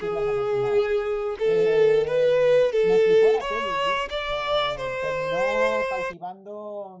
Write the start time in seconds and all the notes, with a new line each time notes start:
0.00 G#4
1.39 A4
2.07 B4
2.72 A4
3.40 C#5
4.09 D5
4.77 C5